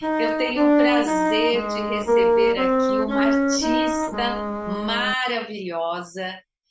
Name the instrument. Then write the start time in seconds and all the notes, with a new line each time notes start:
bassoon
0.01 D#4
0.55 D4
1.05 D#4
1.53 G#3
2.05 A#3
2.56 C4
3.08 C#4
3.60 D#4
4.11 G#3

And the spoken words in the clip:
Eu tenho o prazer de receber aqui uma artista maravilhosa